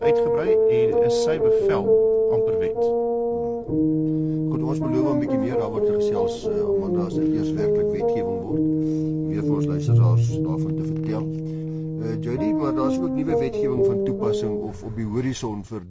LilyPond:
\new Staff \with { instrumentName = "tuba" } { \time 4/4 \tempo 4 = 131 ais4 a4 ais4 a8 g8 | a2 ais2 | dis2~ dis8 dis'8 d'8 c'8 | ais8 gis4 ais8 gis8 g8 f8 dis8~ |
dis8 gis4 ais4 dis4.~ | dis8 d4 ais,4 dis4.~ | dis2. dis'4 | c'4 ais8 gis8 g4 gis4 | }